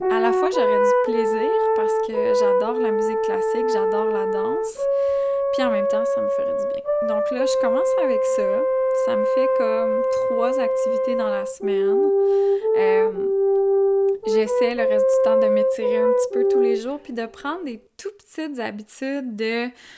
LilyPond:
\new Staff \with { instrumentName = "horn" } { \time 4/4 \tempo 4 = 114 fis'4 b'4 a'2 | b'4 a'2.~ | a'4 cis''2.~ | cis''4 d''4 c''2~ |
c''1~ | c''2 g'2 | a'4 g'2 a'8 b'8 | c''2 b'4 g'4 | }